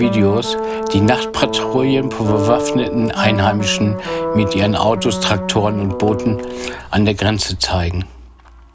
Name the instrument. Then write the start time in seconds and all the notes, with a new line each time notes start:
bassoon
0.00 G3
0.42 A3
1.33 A2
2.22 D3
3.15 G3
3.57 F#3
4.03 E3
4.94 F#3
5.85 B2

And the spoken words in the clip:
Videos, die Nachtpatrouillen bewaffneten Einheimischen mit ihren Autos, Traktoren und Booten an der Grenze zeigen.